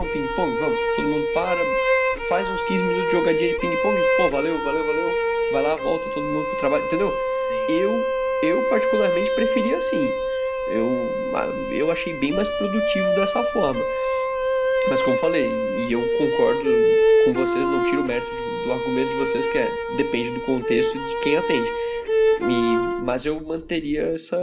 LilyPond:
\new Staff \with { instrumentName = "violin" } { \time 4/4 \tempo 4 = 83 ais'2 c''4 ais'4~ | ais'4 c''4 ais'2 | c''1~ | c''1~ |
c''4 d''2 c''4~ | c''2 ais'4 a'4 | f'4 ais'2.~ | ais'8 a'8 ais'4. a'8 f'4 | }